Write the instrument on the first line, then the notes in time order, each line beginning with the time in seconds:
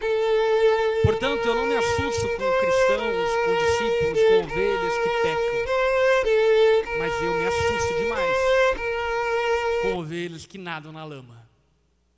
violin
0.01 A4
1.19 A#4
2.39 C5
2.97 A#4
4.13 A4
4.48 A#4
5.66 C5
6.23 A4
6.85 A#4
8.15 C5
8.76 A#4